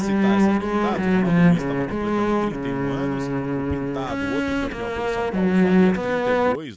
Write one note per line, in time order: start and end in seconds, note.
0.00 0.61 G3
0.61 0.92 G#3
0.97 1.26 F#3
1.26 1.57 F3
1.57 1.89 C#3
1.90 2.51 G#3
2.51 4.07 C#3
4.07 4.70 C#4
4.72 5.32 A#3
5.32 5.95 F#3
5.95 6.55 B3